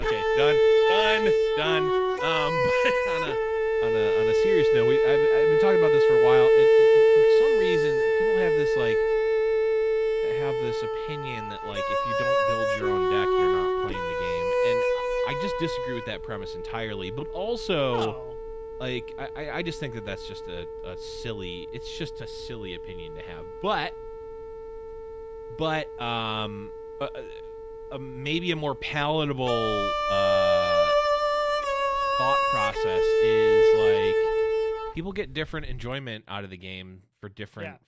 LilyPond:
\new Staff \with { instrumentName = "violin" } { \time 4/4 \tempo 4 = 55 a'4. fis'8 b'4 a'4~ | a'1~ | a'2~ a'8. cis''4 fis'16~ | fis'8. b'2 a'4~ a'16~ |
a'1~ | a'1~ | a'2. d''4~ | d''4 cis''4 a'2 | }